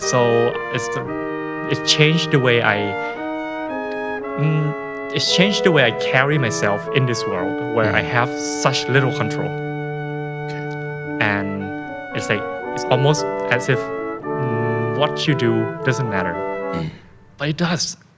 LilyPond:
<<
  \new Staff \with { instrumentName = "trumpet" } { \time 4/4 \tempo 4 = 114 dis''4 d''4 dis''2~ | dis''4 f''4 fis''4 gis''4 | e''1 | d''4 cis''4 fis''2~ |
fis''1~ | fis''4. e''8 fis''2~ | fis''4 e''2 d''4~ | d''4 b'4 a'4 e''4 | }
  \new Staff \with { instrumentName = "horn" } { \time 4/4 ais'1~ | ais'2. gis'4~ | gis'2 b'2 | gis'4 a'2.~ |
a'1~ | a'2. cis''4 | fis'4 b'4 a'8 e'8 fis'4~ | fis'4 g'4 a'4 b'4 | }
  \new Staff \with { instrumentName = "trombone" } { \time 4/4 g'4 f'4 g'2~ | g'4 d'4 dis'2 | cis'2 b2 | e'2 d'2~ |
d'1~ | d'2. cis'4 | d'2 cis'4 a4~ | a4 e'4. d'4 cis'8 | }
  \new Staff \with { instrumentName = "tuba" } { \time 4/4 g8 gis8 ais4 dis2~ | dis4 ais4 dis'4 c'4 | cis'2 gis2 | e4 a4 d'2~ |
d'4 d2.~ | d4 d'4. cis'8 b8 ais8 | b8 a8 g4 a4 d4~ | d4 e4 fis4 g4 | }
>>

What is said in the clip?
So it's the, it changed the way I. Mm, it's changed the way I carry myself in this world, where I have such little control. And it's like it's almost as if mm, what you do doesn't matter. But it does.